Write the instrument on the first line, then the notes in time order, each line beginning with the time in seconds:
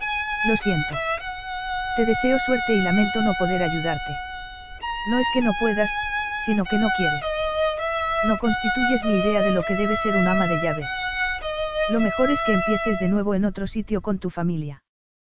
violin
0.00 G#5
0.61 F#5
0.92 E5
1.20 F#5
4.81 A#5
5.41 G#5
6.65 F#5
7.21 D#5
7.79 E5
8.44 F#5
9.02 D#5
9.62 E5
10.80 F#5
11.41 D#5
11.99 E5